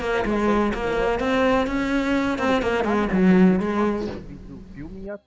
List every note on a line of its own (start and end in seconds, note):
0.00 0.24 A#3
0.25 0.72 G#3
0.73 1.19 A#3
1.19 1.66 C4
1.66 2.38 C#4
2.38 2.62 C4
2.62 2.84 A#3
2.84 3.08 G#3
3.11 3.59 F#3
3.59 4.07 G#3